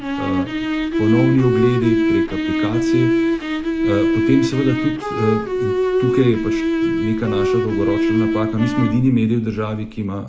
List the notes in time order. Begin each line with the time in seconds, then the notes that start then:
0.00 C#4
0.46 D#4
0.91 E4
1.39 F#4
1.81 E4
2.30 D#4
2.71 E4
3.41 D#4
3.62 E4
4.51 D#4
5.01 G#4
5.46 F#4
6.32 E4
7.24 F#4
7.68 E4
8.56 D4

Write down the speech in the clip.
uh, ponovni ogledi prek aplikacij, uh, potem seveda tudi, uh, tukaj je pač neka naša dolgoročna napaka, mi smo edini medij v državi, ki ima